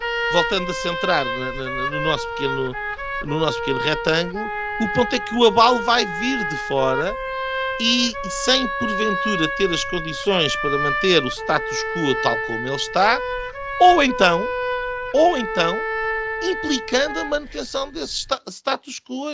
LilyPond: \new Staff \with { instrumentName = "oboe" } { \time 4/4 \tempo 4 = 111 ais'4 c''2 cis''8 c''8 | ais'4 gis'8 cis''8 ais'2 | gis'2 ais'4 gis'4~ | gis'8 ais'8 c''2 cis''4~ |
cis''2. d''4~ | d''4 a'2. | b'4 cis''4 b'2 | a'2.~ a'8 gis'8 | }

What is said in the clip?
voltando a centrar na, na, no, nosso pequeno, no nosso pequeno retângulo, o ponto é que o abalo vai vir de fora e, e, sem porventura ter as condições para manter o status quo tal como ele está, ou então, ou então, implicando a manutenção desse status quo.